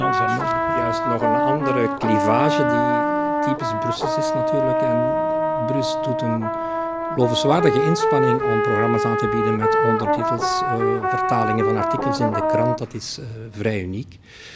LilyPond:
\new Staff \with { instrumentName = "trombone" } { \time 4/4 \tempo 4 = 150 fis'4 e'2 d'4 | cis'4 d'2.~ | d'4 e'4 dis'2~ | dis'1 |
e'2 dis'4 gis'4 | a'4 gis'2. | a'4 d'8 e'8 fis'4 g'8 fis'8~ | fis'4 g'8 e'8 cis'8 d'16 e'16 dis'4 | }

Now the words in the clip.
al zijn mogelijkheden. Juist nog een andere clivage die typisch Brussels is natuurlijk. En Brussel doet een lovenswaardige inspanning om programma's aan te bieden met ondertitels, vertalingen van artikels in de krant. Dat is vrij uniek.